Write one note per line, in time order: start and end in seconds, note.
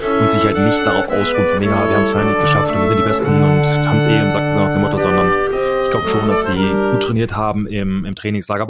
0.00 0.54 C#4
0.00 0.55 E4
0.00 1.07 A4
0.00 0.54 E5
0.54 1.07 D4
0.54 0.80 D4
0.54 1.07 F#5
0.80 1.07 C#4
1.07 1.61 G#3
1.07 1.62 B3
1.07 1.61 B4
1.07 1.33 E5
1.33 1.60 D5
1.61 1.87 A3
1.61 2.14 E4
1.61 4.96 A4
1.61 2.15 C#5
1.87 2.14 G3
2.14 2.40 F#3
2.14 2.94 D4
2.14 2.68 D5
2.40 2.67 D3
2.68 3.21 A3
2.68 3.21 E5
2.96 3.23 C#4
3.23 4.96 D3
3.23 5.49 D4
3.23 4.96 F#5
4.96 5.49 B3
4.96 6.02 G4
4.96 5.49 D5
5.49 6.01 C4
5.49 6.03 C4
5.49 6.30 D#5
6.01 6.54 F#3
6.01 6.55 A3
6.01 6.56 A4
6.30 6.43 D5
6.44 6.55 C5
6.54 7.08 G3
6.54 7.12 D4
6.54 7.13 G4
6.54 7.09 A#4